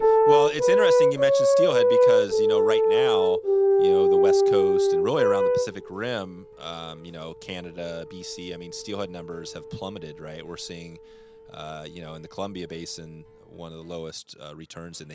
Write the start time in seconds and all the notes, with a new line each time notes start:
0.00 A4
0.58 B4
1.16 C#5
1.70 B4
2.29 A4
3.43 G4
5.15 B4
5.71 A4